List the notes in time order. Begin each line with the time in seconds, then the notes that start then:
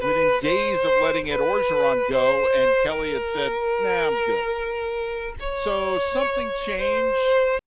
0.00 B4
0.42 C5
1.29 B4
2.11 C5
2.88 A#4
5.39 C#5
6.78 C5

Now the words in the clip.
within days of letting Ed Orgeron go, and Kelly had said, "Nah, I'm good." So something changed.